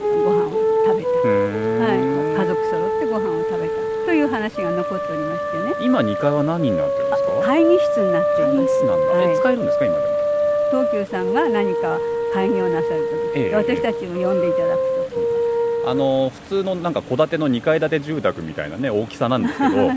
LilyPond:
\new Staff \with { instrumentName = "horn" } { \time 4/4 \tempo 4 = 119 gis'4 a'4 b'4 a'4~ | a'1~ | a'4 d''2.~ | d''4 cis''2 d''4~ |
d''4 c''2 d''4~ | d''2 ais'2~ | ais'1 | c''2 ais'2 | }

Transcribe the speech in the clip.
ご飯を食べた、はい、家族揃ってご飯を食べた。という話が残っておりましてね。今、2階は何になってるんですか？会議室になってい会議ます室なんだ、はい。え使えるんですか、今でも？東急さんが何か会議をなさるとき、ええ私たちを呼んでいただくとき あの普通のなんか戸建ての2階建て住宅みたいな、ね、大きさなんですけど。